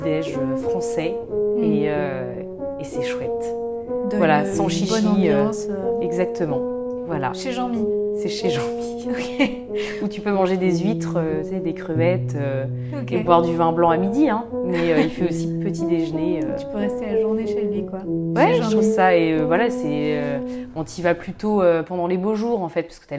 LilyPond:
\new Staff \with { instrumentName = "tuba" } { \time 4/4 \tempo 4 = 93 cis'8 c'8 ais4 gis4 fis4 | cis'8 b8 ais4 b4 e8 fis8 | gis4 ais4 b4 fis4 | gis4 ais4 b4 gis4 |
fis8 e4 fis4 b,4.~ | b,8 b4 ais4 b4 e8~ | e8 e'8 dis'8 cis'8 b8 a8 gis8 fis8 | e4 a4 b2 | }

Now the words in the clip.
déj français mmh. et, et c'est chouette. voilà, sans chichi. Bonne ambiance, exactement. Voilà. Chez Jean-Mi. C'est chez Jean-Mi. Où tu peux manger des huîtres, des crevettes et boire du vin blanc à midi. Hein. Mais euh, il fait aussi petit déjeuner. Euh. Tu peux rester la journée chez lui, quoi. Ouais, je trouve ça. Et euh, voilà, c'est. bon, tu y vas plutôt pendant les beaux jours, en fait, parce que tu as